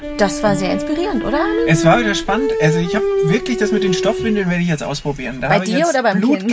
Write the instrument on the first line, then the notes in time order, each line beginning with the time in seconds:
viola
0.00 D4
1.13 E4
2.26 A4
2.83 G4
3.38 F#4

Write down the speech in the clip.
Das war sehr inspirierend, oder, Armin? Es war wieder spannend. Also ich habe wirklich das mit den Stoffwindeln werde ich jetzt ausprobieren. Da Bei dir jetzt oder beim Blut Kind?